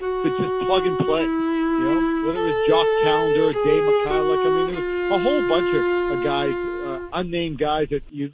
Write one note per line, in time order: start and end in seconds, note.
0.00 1.18 F#4
1.18 2.35 E4
2.35 3.52 A4
3.53 4.10 G#4
4.10 4.69 F#4
4.74 7.09 F4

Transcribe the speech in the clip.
could just plug and play. You know, whether it was Jock Callander or Dave Michayluk. I mean, there was a whole bunch of uh, guys, uh, unnamed guys that you